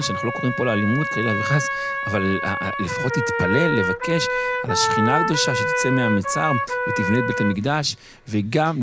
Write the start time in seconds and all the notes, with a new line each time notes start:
0.00 C#5
2.87 B4
3.09 A#4
4.00 B4
4.68 A4
5.32 B4
6.23 C#5
6.68 B4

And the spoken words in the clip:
שאנחנו לא קוראים פה לאלימות כאלה וחס, אבל לפחות להתפלל, לבקש על השכינה הקדושה שתצא מהמצר ותבנה את בית המקדש, וגם